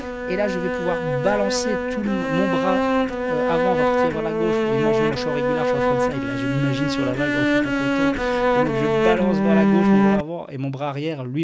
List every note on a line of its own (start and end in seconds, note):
0.00 2.03 B3
2.06 3.08 C4
3.09 4.10 B3
4.11 5.13 A3
5.14 6.12 B3
6.12 7.13 C#4
7.17 7.64 D4
7.64 8.14 C#4
8.17 8.66 B3
8.66 9.17 A3
9.18 10.19 G3